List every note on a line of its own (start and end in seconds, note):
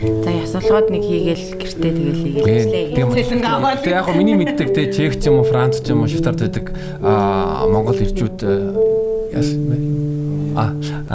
0.00 0.57 A2
0.62 0.90 A3
0.90 1.18 G#3
1.18 1.75 F#3
1.75 2.33 E3
2.33 2.91 A3
2.91 3.49 B3
3.49 4.07 C#4
4.11 4.64 D4
4.64 5.22 G3
5.23 5.81 A3
5.85 6.10 D3
6.10 6.39 E3
6.40 6.98 F#3
7.02 7.58 G3
7.58 7.85 A3
7.85 8.14 G3
8.14 8.43 F#3
8.44 8.73 G3
8.73 9.31 A3
9.31 11.06 D3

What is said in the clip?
За ясалгоод нэг хийгээл гэртээ тэгэл хийгээл ажиллая гэж аваад. Тэг яг миний мэддэг те Чех ч юм уу Франц ч юм уу Швейцарт байдаг аа Монгол ирчүүд яс а